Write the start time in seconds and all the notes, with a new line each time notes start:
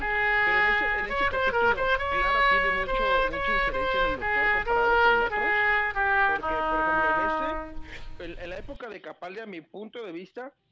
0.00 G#4
1.08 C#5
1.31 C5
1.52 A#4
1.77 C5
1.98 C#5
2.86 C5
3.31 C#5
3.72 C5
4.21 G#4
4.65 A#4
5.30 G#4
5.94 G4
6.41 D#4